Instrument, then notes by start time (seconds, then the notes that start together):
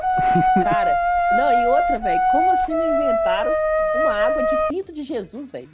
flute
0.00 F#5
0.63 F5
1.99 F#5
2.68 E5
3.36 D#5